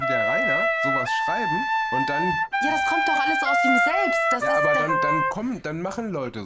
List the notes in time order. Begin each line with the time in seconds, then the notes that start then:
0.00 E5
1.05 A5
2.52 G5
3.45 F5
3.90 E5
4.40 D5
4.88 C5